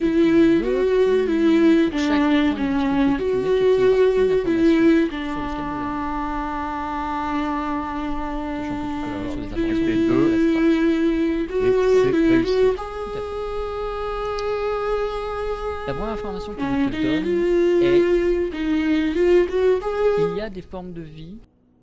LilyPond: \new Staff \with { instrumentName = "viola" } { \time 4/4 \tempo 4 = 94 e'4 fis'4 e'4 d'4 | cis'4 fis'2 e'4 | d'1~ | d'2. e'4~ |
e'2 fis'4 e'8 fis'8 | gis'1~ | gis'2 cis'8 dis'8 f'4~ | f'4 dis'4 f'8 fis'8 gis'4 | }